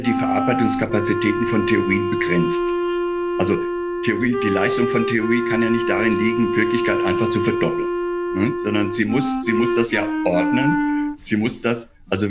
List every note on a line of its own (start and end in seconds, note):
0.00 0.86 C4
0.87 4.29 F4
4.29 5.15 G4
5.17 9.03 F4
9.04 9.43 C4
9.43 9.86 F4
9.89 10.29 D#4
10.29 11.15 D4